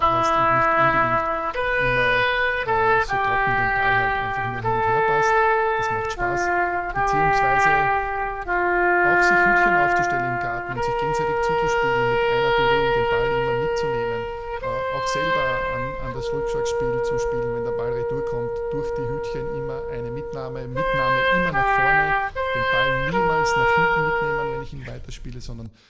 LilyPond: \new Staff \with { instrumentName = "oboe" } { \time 4/4 \tempo 4 = 78 e'2 b'4. a'8 | g'2 a'2 | f'4 g'2 f'4~ | f'2 ais'2~ |
ais'2. c''4~ | c''4 ais'2.~ | ais'2. c''4 | g'4 c''4 ais'2 | }